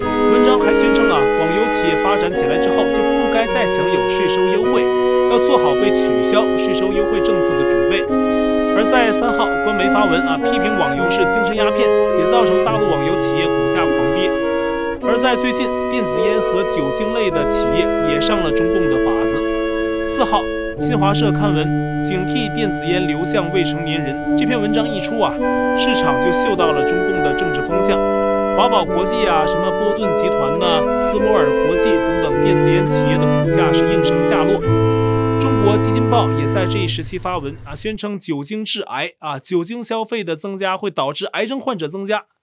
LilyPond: <<
  \new Staff \with { instrumentName = "clarinet" } { \time 4/4 \tempo 4 = 52 gis'8 ais'8 b'4 cis''2 | dis''2 cis''4 dis''4 | f''4 fis''8 f''8 dis''4 cis''4~ | cis''4 dis''2 e''4 |
cis''2 fis''2~ | fis''2 g''4 fis''4 | e''4 d''4 e''8 d''16 e''16 c''4 | b'8 c''16 d''16 b'4 a'2 | }
  \new Staff \with { instrumentName = "saxophone" } { \time 4/4 dis'4 gis'4 fis'8 gis'8 ais'4 | b'4 gis'2.~ | gis'4 cis''8 ais'8 c''4 gis'4~ | gis'8 ais'8 b'2. |
a'1~ | a'2 b'4 fis'4 | b'4 a'4 b'4. a'8~ | a'4 gis'4 e'2 | }
  \new Staff \with { instrumentName = "viola" } { \time 4/4 b8 cis'8 dis'4 cis'4 fis'4~ | fis'2 f'4 dis'4 | cis'2 gis'8 fis'8 e'4~ | e'4 fis'2 e'4~ |
e'2 d'2~ | d'1~ | d'2~ d'8 b8 c'8 e'8 | f'8 b8 e'8 d'8 c'2 | }
  \new Staff \with { instrumentName = "tuba" } { \time 4/4 gis2 ais4 fis4 | b4 c'4 cis'4 c'4 | cis'8 c'8 ais8 fis8 gis4 cis4 | cis'4 b4 a4 gis4 |
a2 d2~ | d4 d'8 cis'8 b4 a4 | g4 fis4 gis4 a4 | d4 e4 a,2 | }
>>